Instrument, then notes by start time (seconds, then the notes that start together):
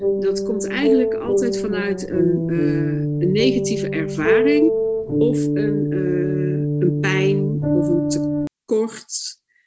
tuba
0.00 G3
0.82 A3
1.27 G3
1.69 F#3
2.13 E3
2.55 D3
3.37 G3
4.23 A3
5.08 D3
7.62 D4